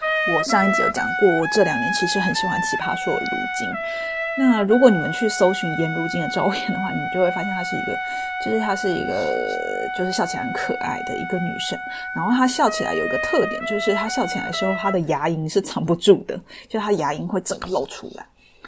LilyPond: \new Staff \with { instrumentName = "trumpet" } { \time 4/4 \tempo 4 = 128 dis''4 e''4 fis''4 gis''4~ | gis''4 a''4 fis''2 | e''2 fis''2~ | fis''1~ |
fis''1~ | fis''1~ | fis''2. dis''4~ | dis''4 e''4 fis''4 e''4 | }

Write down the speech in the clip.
我上一集有讲过，我这两年其实很喜欢奇葩说如今。那如果你们去搜寻颜如晶的照片的话，你们就会发现她是一个，就是她是一个，就是笑起来很可爱的一个女生。然后她笑起来有一个特点，就是她笑起来的时候，她的牙龈是藏不住的，就她牙龈会整个露出来。